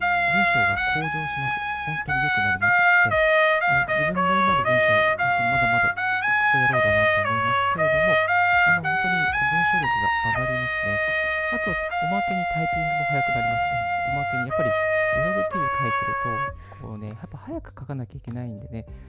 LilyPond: \new Staff \with { instrumentName = "trumpet" } { \time 4/4 \tempo 4 = 116 f''4. fis''8 gis''2 | fis''4 f''4 dis''4 f''8 dis''8 | cis''4 dis''4 f''4. fis''8 | gis''4 dis''4 cis''4 dis''4 |
f''4 fis''4 gis''4 ais''4 | dis''2. f''4~ | f''1 | dis''2 cis''2 | }